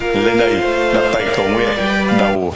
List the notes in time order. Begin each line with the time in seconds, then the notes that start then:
0.00 A#3 F4 A#4 F5
0.60 A3 C5
1.17 A#3 A#4 D5
1.48 G#3
1.76 G3 B4 G5
2.07 F5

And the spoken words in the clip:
Lên đây đặt tay cầu nguyện đầu